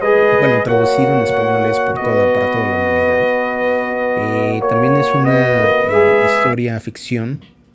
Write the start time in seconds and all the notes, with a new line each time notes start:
0.00 G#3 G#4 B4 D#5
0.66 A#3 F#4 C#5 F#5
1.96 B3 B4 D#5
4.58 A#3 C#5
5.24 B3 B4 D#5
5.58 A#3
5.88 G#3 G#4 E5